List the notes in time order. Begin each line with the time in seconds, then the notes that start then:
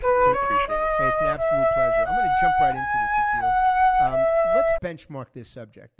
0.02 B4
0.33 C#5
0.67 D#5
1.37 E5
2.05 F#5
2.74 G#5
3.40 F#5
4.10 E5